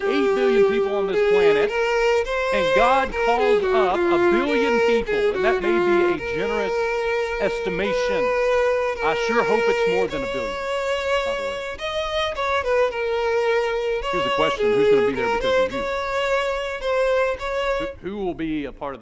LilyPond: \new Staff \with { instrumentName = "violin" } { \time 4/4 \tempo 4 = 107 g'2 gis'4 ais'4 | c''4. ais'8 gis'8 fis'8 f'4 | ais'4 gis'8 fis'8 f'4 ais'4~ | ais'2 b'2 |
ais'2 cis''2~ | cis''4 dis''4 cis''8 b'8 ais'4~ | ais'4 cis''4 gis'4 ais'8 c''8 | cis''2 c''4 cis''4 | }